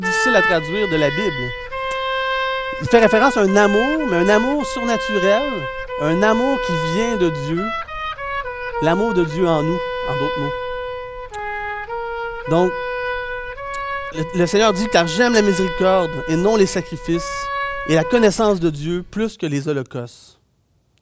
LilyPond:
\new Staff \with { instrumentName = "oboe" } { \time 4/4 \tempo 4 = 105 a'4 b'2 c''4~ | c''4 b'4 c''4 b'4 | c''2~ c''16 b'4.~ b'16~ | b'4~ b'16 e''8 dis''8 cis''8 b'8 ais'8.~ |
ais'16 b'2.~ b'8 gis'16~ | gis'8. ais'4 b'2 cis''16~ | cis''8. b'2.~ b'16~ | b'2 cis''4. b'8 | }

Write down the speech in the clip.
difficile à traduire de la Bible. Il fait référence à un amour, mais un amour surnaturel, un amour qui vient de Dieu, l'amour de Dieu en nous, en d'autres mots. Donc, le, Seigneur dit, car j'aime la miséricorde et non les sacrifices, et la connaissance de Dieu plus que les holocaustes.